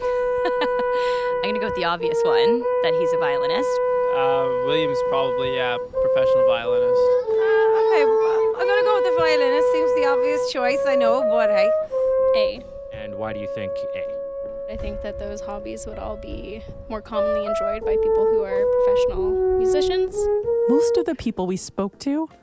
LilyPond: \new Staff \with { instrumentName = "horn" } { \time 4/4 \tempo 4 = 91 b'2. ais'4 | b'1~ | b'4 c''4 b'4 a'4~ | a'4 b'2. |
cis''4 dis''4 c''4 cis''4~ | cis''1~ | cis''2 d''8 e''8 a'4 | b'4 fis'4. gis'8 ais'4 | }